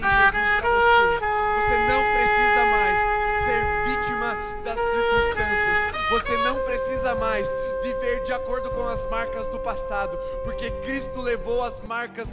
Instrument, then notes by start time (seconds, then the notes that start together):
oboe
0.02 G4
0.32 G#4
0.62 A#4
1.20 G#4
4.75 A#4
5.35 G#4
5.92 D#5
6.24 C#5
6.53 C5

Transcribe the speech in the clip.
em Jesus para você. Você não precisa mais ser vítima das circunstâncias. Você não precisa mais viver de acordo com as marcas do passado, porque Cristo levou as marcas